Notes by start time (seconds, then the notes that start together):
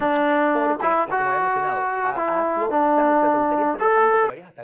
0.00 D4
0.81 E4
1.11 F#4
2.15 E4
2.70 D4
3.79 A4